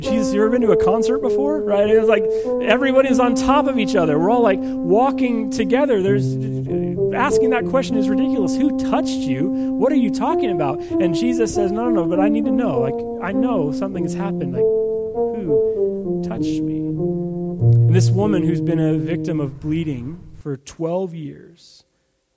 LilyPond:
\new Staff \with { instrumentName = "tuba" } { \time 4/4 \tempo 4 = 99 c'4 a4 gis4 a4 | b4 c'2.~ | c'2 c4 f8 g8 | a8 f8 c'2.~ |
c'4 f'4 e'4 f'8 e'8 | d'8 c'8 ais4 c'4 f4 | a4 ais8 a8 g8 f8 dis4 | f4 ais,4 dis2 | }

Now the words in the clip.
Jesus, you ever been to a concert before? Right? And it's like everybody's on top of each other. We're all like walking together. There's asking that question is ridiculous. Who touched you? What are you talking about? And Jesus says, No, no, no, but I need to know. Like, I know something has happened. Like, who touched me? And this woman who's been a victim of bleeding for 12 years